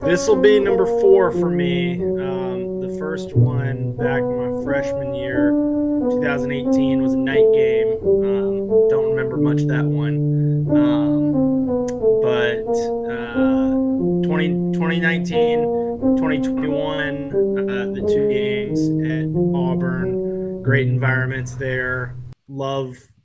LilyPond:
\new Staff \with { instrumentName = "tuba" } { \time 4/4 \tempo 4 = 90 cis'8 c'8 ais4 f4 fis4~ | fis4 b,4 b4 cis'4 | d'4 b4 c'4 a4 | g4 a4 d2 |
d'4 c'8 b8 a4 ais4 | c'4 f2 ais4 | c'4 cis'4 g4 gis4 | dis4 f4 fis4 b,4 | }